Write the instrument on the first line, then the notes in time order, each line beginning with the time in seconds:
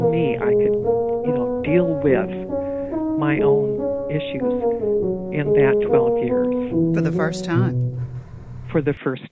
tuba
0.00 A#3
0.40 G#3
0.84 A#3
1.23 B3
1.65 C#4
2.09 F#3
2.48 C#4
2.91 D#4
3.37 G#3
3.78 C#4
4.40 B3
4.61 A#3
4.80 G#3
5.01 F#3
5.44 G#3
5.89 A#3
6.28 B3
6.71 E3
7.13 F#3
7.54 B2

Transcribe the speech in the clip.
me, I could, you know, deal with my own issues in that 12 years. For the first time? For the first